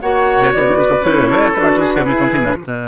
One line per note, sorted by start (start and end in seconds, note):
0.00 0.52 A#3
0.00 1.03 F#4
0.00 0.77 C#5
0.00 0.51 F#5
0.52 1.00 B3
0.52 1.03 D5
0.77 1.29 B4
1.00 1.51 C#4
1.00 1.54 E4
1.00 1.53 C#5
1.29 1.79 A4
1.53 2.07 D4
1.53 2.05 F#4
1.53 2.56 B4
1.79 1.92 G#4
1.94 2.05 F#4
2.05 2.44 E4
2.05 2.30 E4
2.05 2.56 G#4
2.30 2.56 E3
2.44 2.56 D4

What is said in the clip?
helt enig. Vi skal prøve etter hvert å se om vi kan finne et